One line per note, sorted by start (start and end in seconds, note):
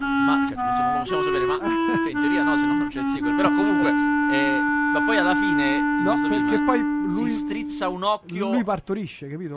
0.00 0.51 C#4
0.54 1.05 B3
1.05 1.59 F#4
1.60 2.11 E4
2.11 2.91 D4
2.92 3.18 C#4
3.18 7.96 D4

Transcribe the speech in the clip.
Ma certo, questo non lo possiamo sapere, ma cioè in teoria no, se no non c'è il sequel. Però comunque eh, ma poi alla fine in No, questo perché film poi lui, si strizza un occhio lui partorisce, capito?